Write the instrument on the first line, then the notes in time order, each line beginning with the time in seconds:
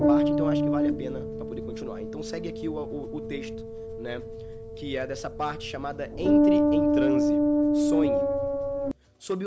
tuba
0.00 D4
0.89 A3
6.24 D4
8.01 C#4